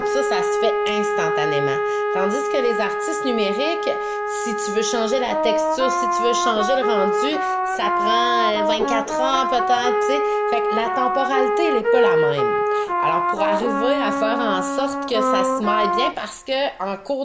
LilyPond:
\new Staff \with { instrumentName = "trombone" } { \time 4/4 \tempo 4 = 119 gis'1~ | gis'1~ | gis'2~ gis'8 dis'4 f'8~ | f'4 fis'8 gis'4 fis'4 f'8~ |
f'4 dis'8 cis'8 dis'8 f'8 fis'8 gis'8~ | gis'4. fis'4 gis'4 ais'8~ | ais'8 gis'4 f'4 dis'8 cis'4~ | cis'2 c'4 f'4 | }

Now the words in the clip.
tout ça, ça se fait instantanément. Tandis que les artistes numériques, si tu veux changer la texture, si tu veux changer le rendu, ça prend 24 heures peut-être, tu sais. Fait que la temporalité, elle est pas la même. Alors pour arriver à faire en sorte que ça se maille bien, parce que en cours